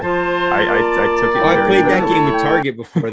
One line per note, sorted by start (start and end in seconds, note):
0.00 0.67 F3
0.00 1.33 F4
0.00 0.67 C5
0.00 1.32 A5
0.67 1.99 A#3
0.67 1.98 D5
1.33 1.67 E4
1.33 1.97 G5
1.67 1.99 D4
1.97 2.63 A3
1.97 2.63 E4
1.97 2.63 C#5
1.97 2.30 A5
2.32 2.63 G5